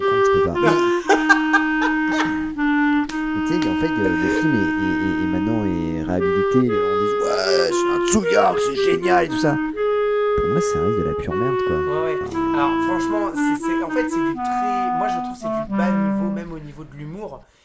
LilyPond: \new Staff \with { instrumentName = "clarinet" } { \time 4/4 \tempo 4 = 117 g'4 f'4 dis'2~ | dis'4 d'4 dis'2~ | dis'1 | g'4 gis'4. g'8 f'4 |
ais'8 gis'8 g'8 f'8 dis'4 gis'4~ | gis'2 fis'2 | e'2 d'8 e'8 dis'8 e'8 | b2 a8 g4. | }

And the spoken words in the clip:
Kong, je peux pas. Mais, Mais tu sais, en fait, euh, le film est, est- est- est maintenant est réhabilité. Les gens disent Ouais, c'est un Tsuyark, c'est génial et tout ça. Pour moi, ça reste de la pure merde, quoi. Ouais, ouais. Enfin, Alors franchement, c'est, en fait c'est du très, moi je trouve que c'est du bas niveau, même au niveau de l'humour.